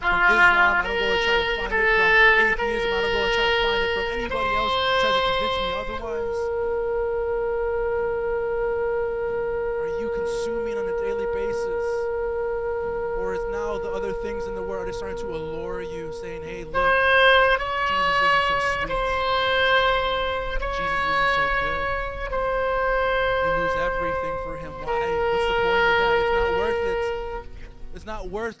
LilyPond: \new Staff \with { instrumentName = "oboe" } { \time 4/4 \tempo 4 = 70 f'4 ais'4 a'4 ais'4~ | ais'4 c''2 ais'4~ | ais'1~ | ais'1~ |
ais'2.~ ais'8 c''8~ | c''8 cis''4. c''2 | cis''2 c''2~ | c''4 ais'2. | }